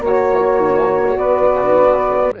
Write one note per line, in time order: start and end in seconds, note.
0.00 1.15 A#3
0.00 2.31 F#4
0.00 1.19 C#5
0.00 1.17 C#5
1.17 2.31 B3
1.17 2.31 B4
1.17 2.31 D5